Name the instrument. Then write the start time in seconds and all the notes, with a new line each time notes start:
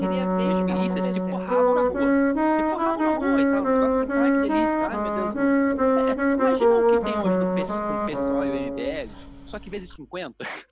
bassoon
0.00 F#3
1.47 B3
1.93 C#4
2.35 D#4
2.77 E4
2.98 D#4
3.19 C#4
3.63 C4
4.08 C#4
4.47 D#4
4.91 G#3
5.33 C#4
5.76 C4
6.16 C#4
6.38 C4
6.58 A#3
7.02 G#3
7.23 F#3
7.67 G#3
8.11 C#3